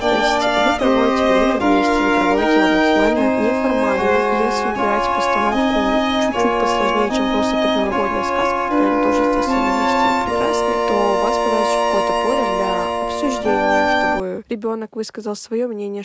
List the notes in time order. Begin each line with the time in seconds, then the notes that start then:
0.00 A#3 D4 D5 G5
0.41 F5
0.78 C4 G4 C5 D#5
1.58 D4 F4 A#4 F5
2.36 D#4 G5
3.14 C4 C5 G#5
3.97 G#3 F#4
4.75 C#4 F4 C#5
5.51 C4 D#4 D#5
6.32 A#3 F4 C#5
7.08 C4 D#4 D#5
7.91 C#4 F4 C#5
8.69 D4 B4
9.45 C4 C#5 A5
10.26 A#3 D5 A#5
13.44 B3 D4 G5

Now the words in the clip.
То есть вы проводите время вместе, вы проводите его максимально неформально. Если вы выбираете постановку чуть-чуть посложнее, чем просто предновогодняя сказка, хотя они тоже, естественно, есть прекрасные, то у вас появляется еще какое-то поле для обсуждения, чтобы ребенок высказал свое мнение,